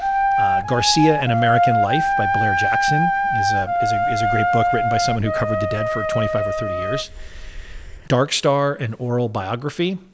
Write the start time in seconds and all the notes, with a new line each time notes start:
0.00 G5
0.62 G#5
1.25 F5
1.85 G5
3.65 F5
5.22 D#5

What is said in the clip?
Uh, Garcia and American Life by Blair Jackson is a, is, a, is a great book written by someone who covered the dead for 25 or 30 years. Dark Star, an oral biography,